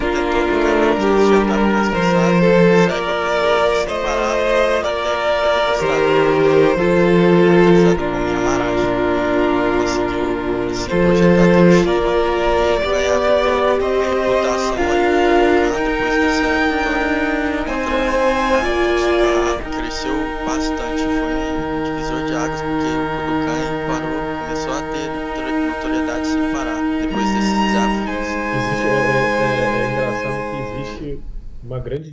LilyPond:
<<
  \new Staff \with { instrumentName = "violin" } { \time 4/4 \tempo 4 = 62 ais'2 c''4 d''4 | dis''4 d''4 c''2 | ais'2.~ ais'16 c''8.~ | c''16 d''2 dis''4 f''8.~ |
f''16 g''2 gis''4.~ gis''16~ | gis''16 g''2.~ g''8.~ | g''1 | ais''4 gis''2. | }
  \new Staff \with { instrumentName = "violin" } { \time 4/4 f'4 g'8 ais'4 a'8 ais'4 | c''4 ais'2 a'4~ | a'16 f'2. a'8.~ | a'16 ais'4 d''4 c''4 ais'8.~ |
ais'2~ ais'16 c''4 d''8.~ | d''16 ais'2.~ ais'8.~ | ais'1~ | ais'4 c''2. | }
  \new Staff \with { instrumentName = "viola" } { \time 4/4 d'2 f'2~ | f'2 g'4 f'4~ | f'16 d'2. f'8.~ | f'4~ f'16 g'2 f'8.~ |
f'16 dis'2. f'8.~ | f'16 dis'2.~ dis'8.~ | dis'1~ | dis'1 | }
  \new Staff \with { instrumentName = "cello" } { \time 4/4 ais8 a8 g4 f4 ais4 | a4 ais4 dis4 f4~ | f16 ais,2. f8.~ | f16 ais4 b4 c'4 d'8.~ |
d'16 dis'4 d'4 c'4 ais8.~ | ais16 dis'2 dis4.~ dis16~ | dis2 dis'2 | g4 gis2. | }
>>